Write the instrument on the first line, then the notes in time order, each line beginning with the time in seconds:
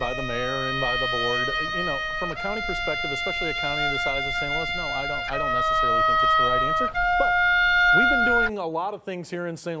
oboe
0.00 D#5
2.35 F5
5.31 D#5
6.94 F5